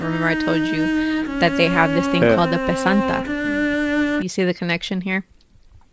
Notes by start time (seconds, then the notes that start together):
0.00 D#4
1.25 C#4
2.25 C4
3.25 D4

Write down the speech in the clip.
Remember, I told you that they have this thing Yeah. called the pesanta. Hmm. You see the connection here?